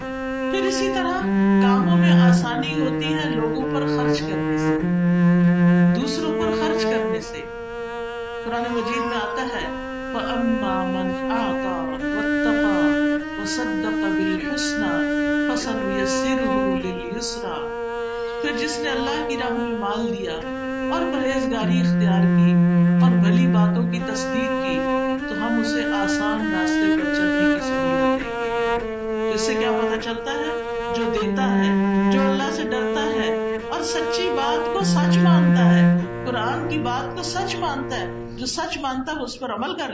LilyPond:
\new Staff \with { instrumentName = "cello" } { \time 4/4 \tempo 4 = 50 c'4 g8 f8 dis4 d8 dis8 | f4 a4 ais2 | c'2 d'4 dis'4 | d'4 c'4 ais2~ |
ais4 c'4 f2 | c'4 d'4 dis'8 d'8 c'8 ais8 | a4 ais4 g4 a4 | ais4 f4 ais,2 | }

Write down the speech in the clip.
پھر اسی طرح کاموں میں آسانی ہوتی ہے لوگوں پر خرچ کرنے سے، دوسروں پر خرچ کرنے سے۔ قرآن مجید میں آتا ہے من آتا و تقا و صدق بالحسن پھر جس نے اللہ کی راہ میں مال دیا اور پرہیزگاری اختیار کی اور بھلی باتوں کی تصدیق کی، تو ہم اسے آسان راستے پر چلنے کی سہولت دیں گے۔ جس سے کیا پتا چلتا ہے؟ جو دیتا ہے، جو اللہ سے ڈرتا ہے۔ اور سچی بات کو سچ مانتا ہے۔ قرآن کی بات کو سچ مانتا ہے۔ جو سچ مانتا ہے، اس پر عمل کر